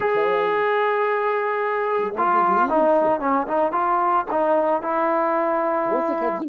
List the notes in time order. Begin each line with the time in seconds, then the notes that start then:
0.00 G#4
2.17 F4
2.69 D#4
3.19 C#4
3.47 D#4
3.72 F4
4.31 D#4
4.81 E4